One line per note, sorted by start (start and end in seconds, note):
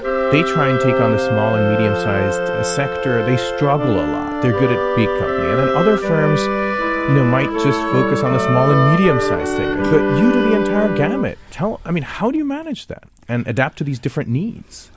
0.00 0.76 C4
0.00 1.52 G4
0.00 3.75 C5
0.00 1.14 E5
0.76 1.51 C3
1.14 5.25 F5
1.51 3.01 F3
1.51 4.49 A4
3.01 3.76 F4
3.76 4.51 D4
3.76 5.60 D5
4.49 5.24 B3
4.49 6.74 G4
5.24 5.99 C4
5.24 6.00 E5
5.60 5.97 C5
6.01 6.76 G3
6.01 7.50 B4
6.01 7.51 D5
6.78 7.53 G#3
6.78 8.24 E4
7.50 7.89 A3
7.50 9.00 A4
7.50 8.24 C#5
7.89 8.26 G3
8.24 8.64 F#3
8.24 8.99 A3
8.24 9.36 D5
8.64 8.98 E3
8.98 9.73 D3
8.98 11.25 D4
8.98 9.37 G4
9.37 9.75 F#4
9.37 9.76 F#5
9.77 11.27 G3
9.77 11.27 G4
9.77 11.28 B4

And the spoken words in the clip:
they try and take on the small and medium sized uh, sector. They struggle a lot. They're good at big company. And then other firms, you know, might just focus on the small and medium sized segment. But you do the entire gamut. Tell, I mean, how do you manage that and adapt to these different needs?